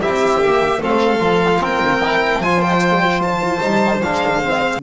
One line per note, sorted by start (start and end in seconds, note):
0.00 0.44 C4
0.00 0.42 E4
0.00 0.80 G4
0.00 0.81 E5
0.42 0.80 A#3
0.42 0.81 G4
0.80 1.20 A3
0.80 1.19 C4
0.80 1.60 A4
0.80 1.63 F5
1.19 1.60 F3
1.19 1.99 F4
1.60 2.39 C4
1.60 2.40 A#4
1.60 2.41 G5
2.03 2.43 E4
2.39 3.59 F3
2.39 3.60 F4
2.39 4.79 C5
2.39 2.61 G#5
2.61 3.21 G5
3.22 4.01 A5
3.60 4.03 G3
3.60 4.00 D#4
4.01 4.79 G#3
4.01 4.43 D4
4.01 4.79 F5
4.43 4.79 C4